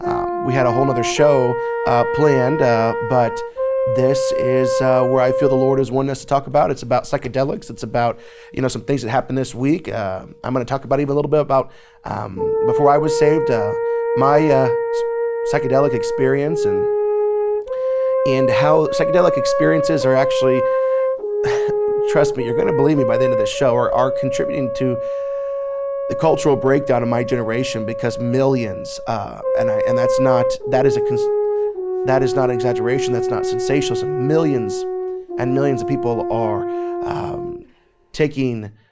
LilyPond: \new Staff \with { instrumentName = "horn" } { \time 4/4 \tempo 4 = 51 f'4 ais'2 c''4~ | c''4 ais'2.~ | ais'2~ ais'8 a'8 ais'4~ | ais'2 gis'4 c''4 |
cis''4 c''4 gis'4 ais'8 c''8 | cis''1~ | cis''4 c''4 gis'4 fis'4~ | fis'2 f'2 | }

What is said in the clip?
Um, we had a whole other show uh, planned, uh, but this is uh, where I feel the Lord is wanting us to talk about. It's about psychedelics. It's about you know some things that happened this week. Uh, I'm going to talk about even a little bit about um, before I was saved, uh, my uh, psychedelic experience and and how psychedelic experiences are actually. trust me, you're going to believe me by the end of this show. Are, are contributing to the cultural breakdown of my generation because millions, uh, and I and that's not that is a that is not exaggeration. That's not sensationalism. Millions and millions of people are um, taking